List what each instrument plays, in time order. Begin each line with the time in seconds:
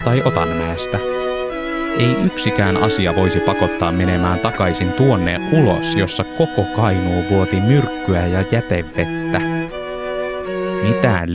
0.00 cello E3, viola G#4, violin B4 E5
0.76 cello B3, viola F#4, violin D#5
1.49 cello C#4, viola E4, violin E5
1.88 violin A#4
2.25 cello B3, viola D#4, violin B4 F#5
2.64 cello C#4, violin A4
3.02 cello D4, viola E4, violin G#4 G#5
3.79 cello A3, violin C#5 F#5
4.56 cello B3, viola D#4, violin B4
5.32 cello F#3, viola E4, violin G#5
5.71 cello E3
6.07 cello B3, viola D#4, violin F#5
8.93 cello E3, viola E4, violin G#5
9.69 cello B3, viola F#4, violin D5
10.44 cello F#3, violin A#4 C#5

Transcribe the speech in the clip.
tai otanmäestä. Ei yksikään asia voisi pakottaa menemään takaisin tuonne ulos, jossa koko Kainuu vuoti myrkkyä ja jätevettä. Mitään